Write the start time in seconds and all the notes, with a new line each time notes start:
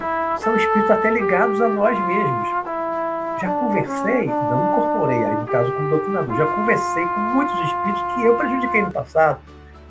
0.00 E4
0.42 A4
1.19 G4
1.84 F4
2.65 E4
3.45 D4
3.85 C#4
4.25 D4
5.46 G4
6.29 F4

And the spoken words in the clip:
são espíritos até ligados a nós mesmos. Já conversei, não incorporei aí no caso como doutrinador, já conversei com muitos espíritos que eu prejudiquei no passado.